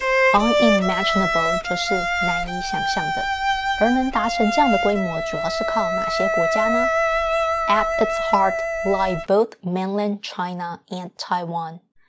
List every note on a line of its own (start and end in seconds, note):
0.00 0.37 C5
0.39 0.80 D5
0.81 1.63 E5
1.63 2.45 F5
2.47 4.11 G5
4.13 4.95 F5
4.95 9.27 E5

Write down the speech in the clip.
，unimaginable 就是难以想象的。而能达成这样的规模，主要是靠哪些国家呢？At its heart lie both mainland China and Taiwan。